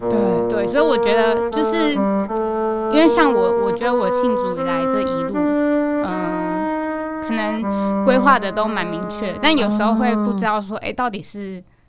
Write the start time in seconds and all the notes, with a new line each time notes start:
0.00 A#2
0.75 A#3
1.51 A3
1.94 G3
2.28 A3
3.02 A#3
3.80 B3
4.55 C4
5.32 D4
6.08 D#4
7.61 G3
8.36 G#3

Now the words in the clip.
对对，所以我觉得就是。因为像我，我觉得我信主以来这一路，嗯，可能规划的都蛮明确，但有时候会不知道说，哎，到底是